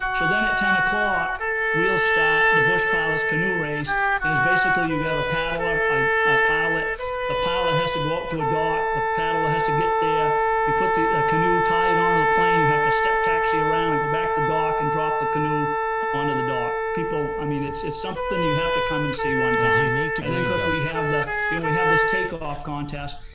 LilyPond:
\new Staff \with { instrumentName = "oboe" } { \time 4/4 \tempo 4 = 86 fis'2 a'2~ | a'4. g'8 fis'4 b'4 | a'2 b'2 | a'1~ |
a'1~ | a'1~ | a'2 b'4. a'8~ | a'4 b'4 a'8 gis'8 a'4 | }